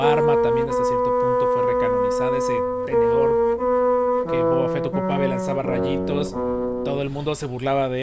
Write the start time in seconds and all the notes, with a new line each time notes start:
0.00 A#3
0.67 B3
2.90 A#3
3.57 B3
4.24 E3
4.91 F#3
5.62 F#2
6.31 B2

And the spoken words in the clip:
arma también hasta cierto punto fue recanonizada. Ese tenedor que Boba Fett ocupaba y lanzaba rayitos. Todo el mundo se burlaba de